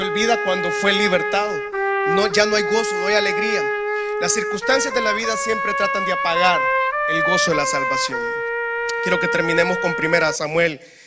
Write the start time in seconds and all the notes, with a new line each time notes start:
0.00 G#4
1.72 G4
2.31 G#4
4.61 A#4
4.90 C5
5.22 C#5
6.34 C5
6.92 D5
7.51 C5
8.11 A#4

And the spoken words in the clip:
olvida cuando fue libertado. No, ya no hay gozo, no hay alegría. Las circunstancias de la vida siempre tratan de apagar el gozo de la salvación. Quiero que terminemos con 1 Samuel,